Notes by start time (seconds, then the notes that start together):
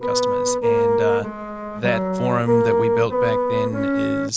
0.00 B3
0.61 A#3
1.21 G#3
1.82 F#3
2.45 A#3
3.09 B3
3.71 C#4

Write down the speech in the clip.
customers, and uh, that forum that we built back then is